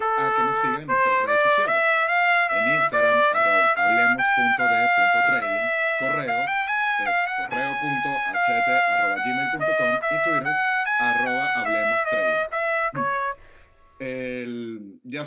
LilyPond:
\new Staff \with { instrumentName = "trumpet" } { \time 4/4 \tempo 4 = 144 a'2 c''4 d''4 | e''4 f''4 e''4 d''4 | e''4 f''4 g''4 f''4~ | f''4 e''2 f''8 g''8 |
gis''4 f''8 fis''8 gis''2 | f''2 fis''4 dis''4 | e''4 fis''4 gis''4 fis''4 | e''4 dis''4 e''4 cis''4 | }